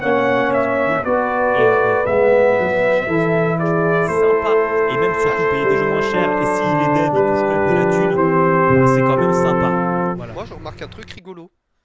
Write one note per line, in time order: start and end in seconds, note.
0.00 1.04 A#3
0.00 1.03 C#4
0.00 1.02 C#5
0.00 0.52 F#5
0.53 1.04 E5
1.04 1.56 B3
1.04 2.05 F#4
1.04 3.07 B4
1.04 2.06 D5
1.56 2.06 A3
2.06 2.58 G#3
2.06 3.07 B3
2.06 3.58 E5
2.58 3.07 F#3
3.07 4.08 E3
3.07 6.11 E4
3.07 3.57 A4
3.59 4.10 G#4
3.59 4.08 D5
4.08 5.60 A3
4.08 7.15 A4
4.08 7.13 C5
5.62 6.13 G3
6.11 6.64 F#3
6.11 8.14 D4
6.64 7.11 D3
7.11 7.62 G3
7.11 9.67 G4
7.11 8.16 B4
7.67 8.15 F3
8.14 8.66 E3
8.14 10.17 C4
8.14 9.17 C5
8.68 9.17 C3
9.17 10.18 F3
9.17 10.18 A4
9.67 10.18 F4